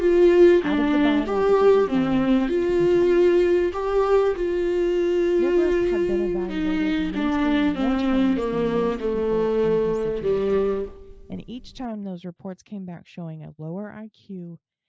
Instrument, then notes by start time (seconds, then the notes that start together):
viola
0.00 F4
0.62 D4
1.26 G4
1.87 C4
2.48 F4
3.73 G4
4.35 F4
6.49 D#4
7.14 D4
7.75 C4
8.37 A#3
9.00 A3
10.23 G3